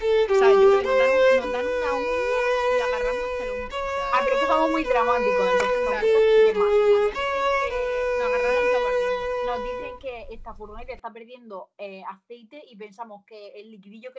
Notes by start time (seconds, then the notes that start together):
0.00 A4
0.28 G4
0.84 C5
1.40 B4
3.70 C#5
4.83 B4
6.00 A4
6.54 G#4
7.14 C#5
7.69 B4